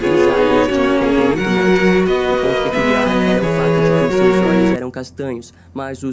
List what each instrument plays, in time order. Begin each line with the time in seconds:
0.00 cello B3, viola F4, violin G#4 C#5
0.37 viola D#4
0.67 cello A#3, viola C#4, violin F#4
1.03 violin G#4
1.33 viola F#4, violin A#4 F#5
1.39 cello F#3
2.05 cello B3, violin B4 D#5
2.38 cello A#3
2.72 cello G#3, viola B3, violin E5
3.06 cello F#3, violin D#5
3.41 cello E3, viola G#4, violin C#5
4.09 cello F#3, viola F#4, violin A#4
4.43 viola E4